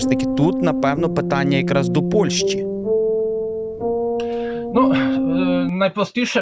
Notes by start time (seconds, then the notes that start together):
0.00 C4
0.97 F3
2.37 G3
2.84 A3
3.80 A#3
4.74 C4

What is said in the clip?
ж таки тут, напевно, питання якраз до Польщі. Ну, найпростіше